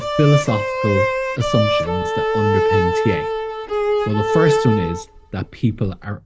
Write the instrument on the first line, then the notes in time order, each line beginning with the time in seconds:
violin
0.00 D5
0.46 C5
1.40 D5
1.86 A4
3.68 G#4
4.12 A4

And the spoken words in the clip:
philosophical assumptions that underpin TA? Well, the first one is that people are